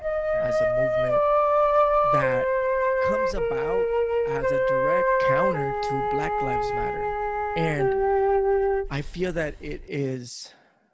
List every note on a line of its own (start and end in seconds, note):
0.00 1.11 D#5
1.11 2.21 D5
2.21 3.32 C5
3.36 4.42 A#4
4.42 5.53 C5
5.53 7.75 G#4
7.76 8.87 G4